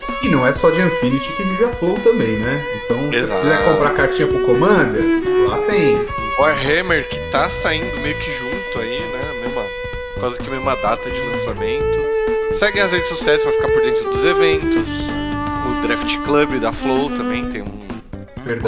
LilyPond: \new Staff \with { instrumentName = "viola" } { \time 4/4 \tempo 4 = 109 cis''4 b'4 cis''4 b'4~ | b'2 ais'4 fis'4~ | fis'4 e'8 fis'8 gis'4 cis''4 | b'1~ |
b'2. c''4 | b'4 a'2 b'4 | a'4. g'4 e'8 d'4~ | d'2~ d'8 c'8 b4 | }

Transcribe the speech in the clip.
E não é só de Infinity que vive a Flow também, né? Então, se você quiser comprar cartinha pro Commander, lá tem. Warhammer que tá saindo meio que junto aí, né? Mesma, quase que mesma data de lançamento. Segue as redes sociais pra ficar por dentro dos eventos. O Draft Club da Flow também tem um Verdade.